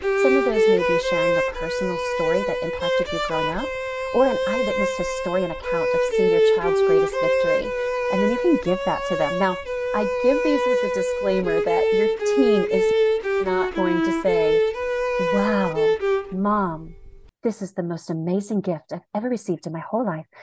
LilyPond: \new Staff \with { instrumentName = "violin" } { \time 4/4 \tempo 4 = 118 g'4 a'8 b'8 c''4 b'4~ | b'4. c''8 d''8 b'8 c''4~ | c''2. b'4 | a'4 g'4 c''4 b'4~ |
b'4 cis''2 b'4~ | b'2~ b'8 gis'8 a'4 | gis'4 a'4 g'8 fis'8 e'4 | a'4 b'2 a'8 g'8 | }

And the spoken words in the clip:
Some of those may be sharing a personal story that impacted you growing up, or an eyewitness historian account of seeing your child's greatest victory. And then you can give that to them. Now, I give these with the disclaimer that your teen is not going to say, Wow, mom, this is the most amazing gift I've ever received in my whole life,